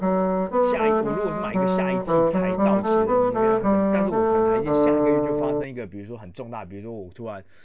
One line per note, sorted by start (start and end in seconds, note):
0.00 0.50 F#3
0.50 0.76 B3
0.77 1.03 A3
1.04 1.52 G#3
1.52 2.04 F#3
2.06 2.31 E3
2.32 2.57 F#3
2.57 2.82 G3
2.82 3.06 A3
3.06 3.31 B3
3.33 3.59 A3
3.62 4.10 G3
4.10 4.61 A3
4.64 5.64 D3